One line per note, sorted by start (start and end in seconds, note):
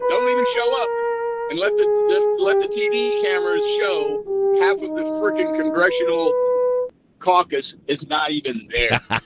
0.00 0.53 B4
0.53 1.59 A#4
1.61 2.38 G#4
2.38 2.65 G4
2.65 4.24 G#4
4.25 4.77 G4
4.77 5.83 D#4
5.86 6.90 B4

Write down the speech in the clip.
Don't even show up, and let the, the let the TV cameras show half of the freaking congressional caucus is not even there.